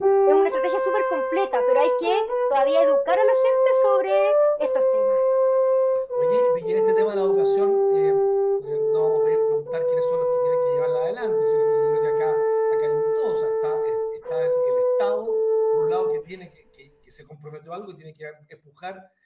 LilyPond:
\new Staff \with { instrumentName = "horn" } { \time 4/4 \tempo 4 = 118 g'4 c''2 b'4 | a'8 b'8 cis''4 c''2 | d''4 c''2. | b'4 a'4 g'2~ |
g'4 a'2 b'4~ | b'2 a'2~ | a'1 | b'2 a'2 | }